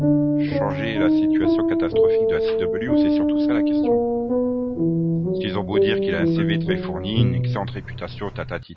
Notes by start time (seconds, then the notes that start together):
0.00 D4
0.51 C#4
0.94 D#4
1.43 E4
1.92 A3
2.88 D4
3.83 A#3
4.28 B3
4.76 E3
5.23 F#3
5.72 G3
6.18 E3
6.66 F#3
7.16 B2